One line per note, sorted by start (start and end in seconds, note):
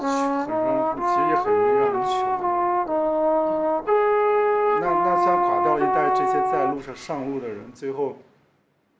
0.00 0.48 C#4
0.48 0.96 D#4
0.97 1.45 F4
1.45 1.93 G#4
1.93 2.40 F#4
2.40 2.86 F4
2.86 3.83 D#4
3.87 4.83 G#4
4.83 5.79 F4
5.79 6.76 F#4